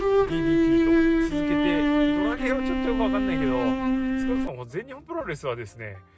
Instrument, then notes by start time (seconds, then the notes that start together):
viola
0.00 G4
0.29 E4
1.30 D4
2.38 C4